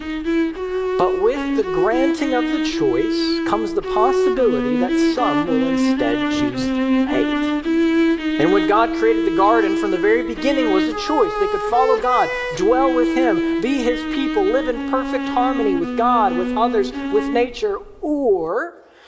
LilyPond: \new Staff \with { instrumentName = "viola" } { \time 4/4 \tempo 4 = 110 dis'8 e'8 fis'4. cis'8 fis'8 e'8 | dis'4 e'2 fis'4 | b4 e'8 d'8 c'4 d'4 | c'4 d'4 e'4 dis'4 |
e'2. dis'4 | gis'4. a'8 b'4 e'4~ | e'4 dis'2 cis'4~ | cis'4 b2 cis'4 | }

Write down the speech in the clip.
But with the granting of the choice comes the possibility that some will instead choose hate. And when God created the garden from the very beginning was a choice. They could follow God, dwell with him, be his people, live in perfect harmony with God, with others, with nature, or